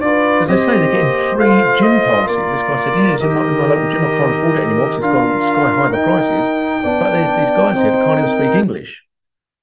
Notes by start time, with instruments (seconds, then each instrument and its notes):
0.00 tuba D4, trombone F4, horn B4, trumpet D5
0.47 tuba C4, trombone G4, horn C5, trumpet D#5
0.92 tuba A#3
1.37 tuba A3, trombone F4, trumpet F5
1.82 trumpet D#5
2.26 tuba A#3, horn A#4, trumpet D5
3.20 tuba D#3, trombone G4, trumpet D#5
5.01 tuba D4, trombone F4, trumpet F5
5.92 trombone D#4, tuba D#4, trumpet G5
6.83 tuba B3, trombone D4, horn D5
7.73 tuba C4, trombone D#4, horn C5
8.21 horn A#4